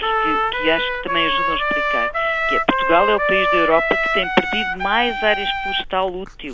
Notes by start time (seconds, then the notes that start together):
0.01 A4
0.52 B4
1.06 C#5
1.59 D5
2.13 E5
2.68 C5
3.18 D5
3.71 E5
4.22 F#5
4.79 G5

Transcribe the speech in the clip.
que, que, acho que também ajudam a explicar, que é Portugal é o país da Europa que tem perdido mais áreas florestal útil.